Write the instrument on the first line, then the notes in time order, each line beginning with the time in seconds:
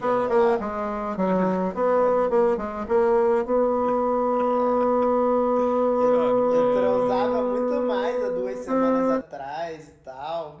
bassoon
0.00 B3
0.29 A#3
0.60 G#3
1.16 F#3
1.74 B3
2.30 A#3
2.57 G#3
2.88 A#3
3.45 B3
8.66 C4